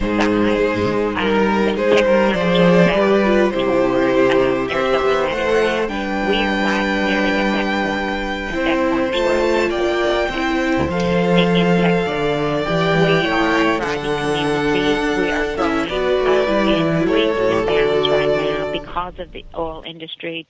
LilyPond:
<<
  \new Staff \with { instrumentName = "violin" } { \time 4/4 \tempo 4 = 102 c''2 ais'4 c''4 | d''2 c''2 | e''4 fis''4 g''2~ | g''2.~ g''8 a''8~ |
a''8 g''2 f''4.~ | f''4. g''2 fis''8~ | fis''2~ fis''8 e''8 d''4~ | d''4 cis''4 d''2 | }
  \new Staff \with { instrumentName = "violin" } { \time 4/4 gis'2 ais'4 gis'8 ais'8 | c''4 b'4 g'2 | c''2 b'2~ | b'2~ b'8 c''4.~ |
c''8 d''4 c''2~ c''8~ | c''8 d''2 cis''4 a'8~ | a'2. b'4~ | b'4 a'2. | }
  \new Staff \with { instrumentName = "viola" } { \time 4/4 dis'1 | gis'4 g'8 f'8 e'2 | g'4 a'4 d'2~ | d'2~ d'8 e'4 f'8~ |
f'4. e'4 a'4.~ | a'4. g'4 e'4 d'8~ | d'2~ d'8 e'8 fis'4 | e'4. fis'16 g'16 fis'2 | }
  \new Staff \with { instrumentName = "cello" } { \time 4/4 gis,4 gis4 g4 gis8 g8 | f4 g4 c2 | c'8 b8 a4 g2~ | g2~ g8 c'4 a8~ |
a8 ais4 c'4 f4.~ | f8 d4 e4 a4 d8~ | d4. d'4 cis'8 b8 a8 | g8 e8 a8 a,8 d2 | }
>>